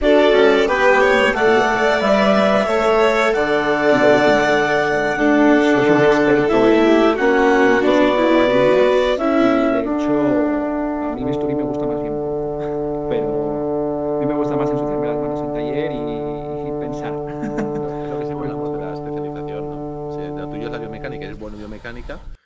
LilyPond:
<<
  \new Staff \with { instrumentName = "clarinet" } { \time 4/4 \tempo 4 = 90 d''4 g''4 fis''4 e''4~ | e''4 fis''2.~ | fis''4.~ fis''16 e''4 fis''4 d''16~ | d''4.~ d''16 e''4 fis''4~ fis''16~ |
fis''1~ | fis''1~ | fis''1~ | fis''1 | }
  \new Staff \with { instrumentName = "violin" } { \time 4/4 a'4 b'8 cis''8 d''2 | cis''4 d''2~ d''8. a'16~ | a'2~ a'16 g'8 fis'4~ fis'16~ | fis'8. b'4 a'2~ a'16~ |
a'1~ | a'1~ | a'1~ | a'1 | }
  \new Staff \with { instrumentName = "viola" } { \time 4/4 fis'4 g'4 a'4 b'4 | a'2.~ a'8. d'16~ | d'4.~ d'16 e'4 cis'4 d'16~ | d'16 e'8 fis'4 e'4 d'4~ d'16~ |
d'1~ | d'1~ | d'1~ | d'1 | }
  \new Staff \with { instrumentName = "bassoon" } { \time 4/4 d'8 cis'8 b4 a4 g4 | a4 d2~ d8. d'16~ | d'8. d4 a4 ais4 b16~ | b4.~ b16 cis'4 d'4~ d'16~ |
d'8. d2.~ d16~ | d1~ | d1~ | d1 | }
>>